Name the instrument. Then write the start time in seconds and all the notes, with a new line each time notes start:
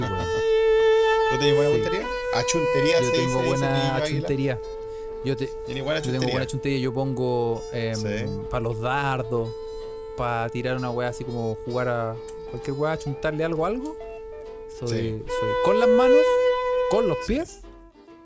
violin
0.00 A4
2.02 B4
4.00 A4
15.27 B4